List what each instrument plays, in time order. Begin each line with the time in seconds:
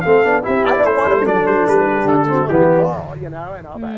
0.00 tuba A3, trombone C4, horn A4, trumpet F5
0.24 tuba B3, trombone D4
0.42 tuba C4, trombone E4, horn G4, trumpet E5
0.64 tuba B3, trumpet D5
0.84 tuba A3, horn A4, trumpet C5
1.05 tuba G3
1.25 tuba F#3, trombone D4, trumpet D5
1.46 trumpet C5
1.67 tuba G3, trumpet B4
1.87 horn G4
2.05 tuba D3, trumpet A4
2.27 trombone C4, horn F#4
2.48 tuba E3, trombone B3, horn E4, trumpet G4